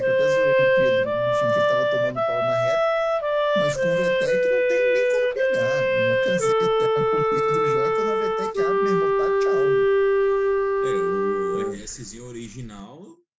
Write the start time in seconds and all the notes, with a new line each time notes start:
0.00 C5
1.04 D5
2.15 E5
3.21 D5
3.75 C5
4.26 B4
5.35 C5
6.39 A4
8.54 G4